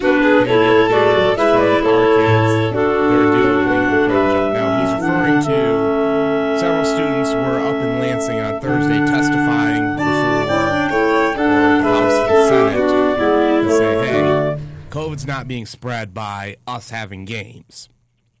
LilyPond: <<
  \new Staff \with { instrumentName = "clarinet" } { \time 4/4 \tempo 4 = 132 b'4 cis''4 d''4 e''8 d''8 | cis''2 a'2 | fis''4 e''2 fis''4 | e''1~ |
e''2. fis''4~ | fis''2 a''4 g''4~ | g''4 fis''4 e''2 | d''2 cis''4 d''4 | }
  \new Staff \with { instrumentName = "violin" } { \time 4/4 fis'8 gis'8 a'2 b'4 | a'2 fis'2~ | fis'4 b'4 a'2~ | a'1~ |
a'1~ | a'2 d''2 | cis''4 a'4 b'4 a'8 g'8 | fis'4 e'2 fis'4 | }
  \new Staff \with { instrumentName = "clarinet" } { \time 4/4 d'4 e'4 fis'4 e'4~ | e'2 d'2~ | d'2 cis'4 d'4 | cis'1~ |
cis'2. d'4~ | d'2 fis'4 e'8 d'8 | e'4 d'2 cis'4 | d'4 b4 a2 | }
  \new Staff \with { instrumentName = "tuba" } { \time 4/4 b4 a4 gis8 fis8 gis4 | a4 a,4 d'4. cis'8 | b8 a8 g4. fis8 e8 d8 | a1~ |
a2. d4~ | d2 d'4 cis'4 | a4 d'4 gis4 a4 | b4 gis4 a4 d4 | }
>>